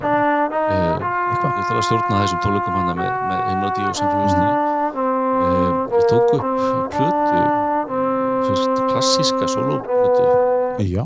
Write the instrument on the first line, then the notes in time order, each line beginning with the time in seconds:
trombone
0.02 D4
0.51 D#4
1.00 F4
2.96 F#4
3.95 D4
4.93 C4
5.89 A#3
6.40 C4
6.90 D4
7.87 C4
9.84 B3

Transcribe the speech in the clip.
uh, ég ætla að stjórna þessum tónleikum hana með, með Himnadi og Sinfóniustinni Mhm. ég tók upp plötu eh, klassíska sólóplötu já,